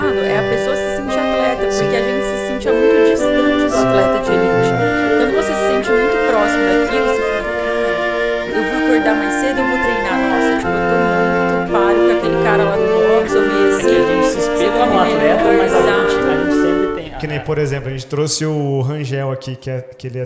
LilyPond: <<
  \new Staff \with { instrumentName = "clarinet" } { \time 4/4 \tempo 4 = 113 d''2 dis''4 d''4~ | d''4 c''4 d''4 e''4 | f''2 dis''4 f''4~ | f''4. dis''8 d''2 |
g''2 a''4 g''4 | f''2 d''4 c''4 | d''4 ais'4 c''4 d''4~ | d''4 ais'2 a'4 | }
  \new Staff \with { instrumentName = "viola" } { \time 4/4 b'2 c''4 b'4~ | b'4 a'4 g'2 | a'4 ais'2 c''4 | ais'4 c''4 ais'2~ |
ais'2 c''4. ais'8 | a'2 f'4 g'4 | a'4 g'4 f'8 dis'8 d'4~ | d'4 e'8 fis'8 g'4 fis'4 | }
  \new Staff \with { instrumentName = "cello" } { \time 4/4 g'1~ | g'4 e'4 d'4 c'4~ | c'4 d'4 g'4 f'8 dis'8 | d'4 c'8 f'2~ f'8 |
dis'4 f'2 e'4 | c'2 ais2 | a4 d'4 c'4 ais4 | a4 ais8 c'8 d'2 | }
  \new Staff \with { instrumentName = "tuba" } { \time 4/4 g2 c'4 g4~ | g4 a4 b4 c'4 | f4 ais8 a8 g4 a4 | ais4 a4 ais2 |
dis'4 d'4 c'8 ais8 c'4 | f2 ais4 e4 | fis4 g4 a4 ais4 | fis4 g8 a8 ais8 c'8 d'4 | }
>>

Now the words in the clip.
é a pessoa se sentir atleta, porque Uhum. Sim. a gente se sentia muito distante do Sim, atleta de elite. Verdade. Quando você se sente muito próximo daquilo, você fala, cara, eu vou acordar mais cedo, eu vou treinar. Nossa, tipo, eu tô muito páreo com aquele cara lá do boxe, ou meio assim. É que a gente se espelha no atleta, melhor, mas a gente, a gente sempre tem. Que nem, por exemplo, a gente trouxe o Rangel aqui, que, é, que ele é